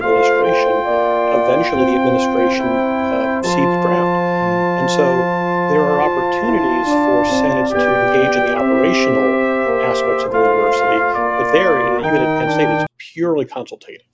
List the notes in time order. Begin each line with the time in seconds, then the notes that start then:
0.00 A3 F4 C5 F5
0.44 G5
0.84 A#3 D5
1.74 C4 C5
2.58 E4
3.42 F3 F4 A5
6.00 F4
6.46 E4
6.84 D4 D5
7.29 C4
7.70 B3 G4 G5
8.56 C4 C5 E5
9.65 A#3
10.30 A3 F4 F5
11.13 A#3 A#4 D5
12.01 D#3 D#4 G5
12.45 D4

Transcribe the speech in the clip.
administration, eventually the administration uh, ceded ground. Mm-hmm. And so there are opportunities for senates to engage in the operational aspects of the university. But there, even at Penn State, it's purely consultative.